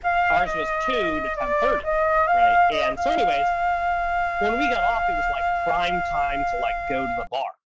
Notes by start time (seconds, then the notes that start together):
0.03 F5
0.45 D#5
1.36 D5
1.83 D#5
2.27 F5
2.71 D#5
2.95 F5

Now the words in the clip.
ours was two to ten thirty, right? And so, anyways, when we got off, it was like prime time to like go to the bar,